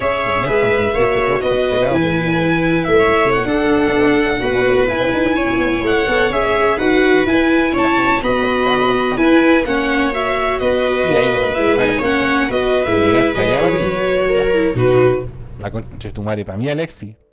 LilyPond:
<<
  \new Staff \with { instrumentName = "violin" } { \time 4/4 \tempo 4 = 126 e''2. dis''4 | gis''2 e''4 fis''4~ | fis''2~ fis''16 gis''4.~ gis''16~ | gis''16 fis''4 e''4 fis''4 gis''8.~ |
gis''16 a''4 b''2 gis''8.~ | gis''16 fis''4 e''4 dis''4.~ dis''16~ | dis''16 e''8 gis''8 fis''4 dis''8. e''4 | dis''8 cis''2~ cis''8 b'4 | }
  \new Staff \with { instrumentName = "viola" } { \time 4/4 cis''4 b'4 cis''4 b'4~ | b'2~ b'16 cis''4 a'8.~ | a'4~ a'16 b'2 cis''8.~ | cis''2~ cis''16 b'4.~ b'16~ |
b'16 cis''4 dis''2 b'8.~ | b'16 cis''2 b'4.~ b'16~ | b'4~ b'16 cis''4 b'4.~ b'16~ | b'2 ais'4 fis'4 | }
  \new Staff \with { instrumentName = "viola" } { \time 4/4 gis'2 fis'2 | e'2.~ e'16 d'8.~ | d'4~ d'16 fis'4 e'4.~ e'16~ | e'8. a'8 gis'4 fis'4 e'8.~ |
e'4~ e'16 fis'2 e'8.~ | e'16 cis'4 fis'2~ fis'8.~ | fis'16 e'8 dis'8 cis'4 fis'8. e'4 | gis'4 fis'4. e'8 dis'4 | }
  \new Staff \with { instrumentName = "tuba" } { \time 4/4 cis'4 gis4 ais4 b4 | e2 a4~ a16 d'8.~ | d'4~ d'16 b4 e'8 dis'8 cis'8 b16~ | b16 a8 b8 cis'4 dis'4 e'8.~ |
e'16 cis'4 b2 e'8.~ | e'16 ais2 b4 ais8.~ | ais16 gis4 ais4 b8. gis4 | fis8 e8 fis2 b,4 | }
>>